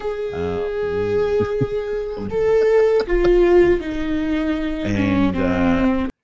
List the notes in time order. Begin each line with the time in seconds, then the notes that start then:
0.00 G#4
2.30 A4
3.07 F4
3.80 D#4
4.95 C#4
5.33 C4